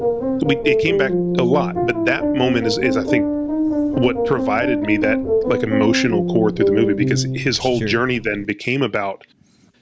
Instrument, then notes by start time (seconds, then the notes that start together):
tuba
0.00 A#3
0.20 C4
0.44 A#3
0.63 A3
0.86 G3
1.07 F3
1.75 F4
1.93 E4
2.19 D4
2.40 C4
2.62 A#3
2.82 C4
3.07 D4
3.48 D#4
3.70 D4
3.93 C4
4.14 A#3
4.36 C4
4.60 D4
4.81 D#4
5.01 C4
5.26 A3
5.43 B3
5.69 C4
6.08 F3
6.58 G3
6.98 C3